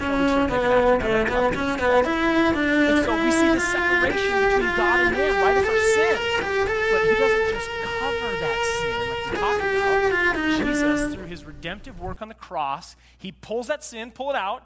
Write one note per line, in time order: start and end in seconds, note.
0.00 0.49 C#4
0.49 1.00 B3
1.01 1.27 A3
1.28 1.54 B3
1.54 1.79 C#4
1.79 2.04 B3
2.04 2.53 E4
2.53 3.05 D4
3.05 3.57 E4
3.57 4.08 F4
4.10 4.60 G4
4.60 5.12 F4
5.13 5.63 G4
5.63 6.14 A4
6.14 6.40 A#4
6.41 6.67 G4
6.67 7.53 A4
7.53 9.32 A#4
9.35 9.60 G#4
9.60 10.11 G4
10.11 10.34 F4
10.34 10.60 D#4
10.62 11.14 D4